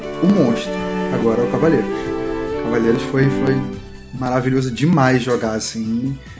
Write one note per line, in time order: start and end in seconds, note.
0.00 0.63 D3
0.00 0.63 A3
0.00 0.64 F#4
0.00 1.26 D5
0.64 1.27 F#3
0.64 1.89 D4
0.64 1.26 A4
1.26 1.90 G3
1.26 2.53 G4
1.26 1.89 B4
1.89 2.53 C3
1.89 2.52 E4
1.89 3.16 A4
2.52 3.16 D3
2.52 2.83 D4
2.52 3.14 F#4
2.85 3.16 C4
3.14 3.79 G2
3.14 3.79 B3
3.14 3.77 D4
3.14 3.79 G4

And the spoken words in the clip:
o Monstro. Agora é o Cavaleiros. Cavaleiros foi, foi maravilhoso demais jogar, assim.